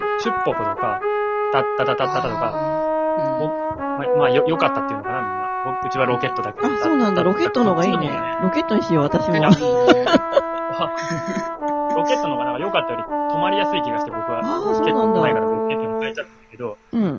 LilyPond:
\new Staff \with { instrumentName = "trombone" } { \time 4/4 \tempo 4 = 119 gis'8 fis'8 e'8 fis'8 gis'2 | fis'8 e'8 dis'2~ dis'8 cis'8 | b4 cis'4 fis'2~ | fis'4 gis'2 fis'4 |
e'2 dis'4 b4 | e'2. d'4~ | d'4 e'4 d'2 | e'4 a2. | }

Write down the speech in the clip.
シュッポポとか、タッタタタッタタとか、うんおまあ、まあ、よ、良かったっていうのかな、みんな。僕、うちはロケットだけど。あ、そうなんだ。ロケットの方がいいね。ロケットにしよう、私も。いいね。ロケットの方がなんか良かったより止まりやすい気がして、僕は。ああ、そうなんだ。前からロケットに変えちゃったんだけど、うん。